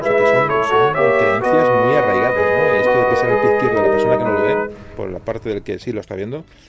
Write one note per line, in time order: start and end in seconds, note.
0.00 0.48 G#3
0.00 0.69 E4
0.00 0.47 B4
0.00 0.49 E5
0.47 0.95 A3
0.47 0.91 A4
0.47 0.94 C#5
0.69 0.93 F#4
0.91 1.43 A#3
0.91 1.40 G4
0.91 1.38 C#5
0.91 1.41 E5
1.40 2.37 B3
1.40 2.34 F#4
1.40 3.75 B4
1.40 4.23 D#5
2.35 2.57 G#3
2.35 2.82 G#4
2.57 2.81 A#3
2.82 3.06 B3
2.82 3.28 F#4
3.08 3.27 A#3
3.27 3.74 G#3
3.27 3.74 G#4
3.74 4.23 G3
3.74 4.68 D#4
3.74 4.22 A#4
4.23 4.70 G#3
4.23 4.71 G#4
4.23 4.70 B4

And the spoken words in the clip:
O sea, que son, son creencias muy arraigadas, ¿no? Y esto de pisar el pie izquierdo de la persona que no lo ve, por la parte del que sí lo está viendo,